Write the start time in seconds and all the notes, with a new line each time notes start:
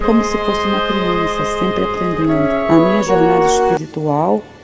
0.00 G#3 G#4 C5 D#5
2.26 C#4 C#5 E5
2.68 B3
3.06 A#3 F#4 F#5